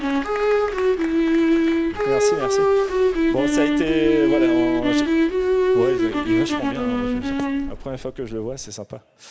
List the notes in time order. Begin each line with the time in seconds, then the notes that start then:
0.00 C#4
0.24 G#4
0.72 F#4
0.97 E4
1.95 G#4
2.40 G4
2.89 F#4
3.14 E4
3.36 D4
3.87 E4
4.82 D4
5.06 E4
5.29 F#4
5.98 E4
6.13 D4
6.25 E4
6.48 D4
6.61 C#4
6.74 B3
7.22 C#4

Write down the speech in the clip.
Merci, merci. Bon, ça a été. Voilà. Ouais, il est vachement bien. Hein. La première fois que je le vois, c'est sympa.